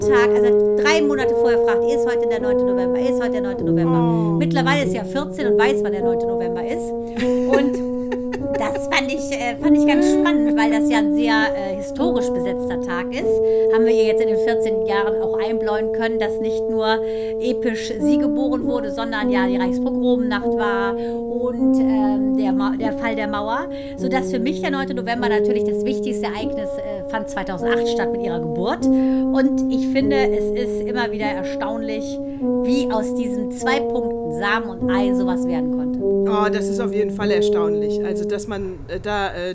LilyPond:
\new Staff \with { instrumentName = "tuba" } { \time 4/4 \tempo 4 = 50 gis4 ais4 b4 e4 | fis8 gis8 ais4 b4 cis'4 | d'4. cis'8 b4 a4~ | a2. d'8 cis'8 |
b4 ais4 c'4 cis'4 | fis4 gis4 cis'4 ais4 | c'4 gis4 cis'4 b4 | ais4 b4 g4 gis4 | }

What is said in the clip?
Tag, also drei Monate vorher fragt, ist heute der 9. November, ist heute der 9. November. Oh. Mittlerweile ist ja 14 und weiß, wann der 9. November ist. Und Das fand ich, äh, fand ich ganz spannend, weil das ja ein sehr äh, historisch besetzter Tag ist. Haben wir ihr jetzt in den 14 Jahren auch einbläuen können, dass nicht nur episch sie geboren wurde, sondern ja die Reichspogromnacht war und ähm, der, der Fall der Mauer. Sodass für mich der 9. November natürlich das wichtigste Ereignis äh, fand 2008 statt mit ihrer Geburt. Und ich finde, es ist immer wieder erstaunlich, wie aus diesen zwei Punkten Samen und Ei sowas werden konnte. Oh, das ist auf jeden Fall erstaunlich. Also, dass man äh, da, äh,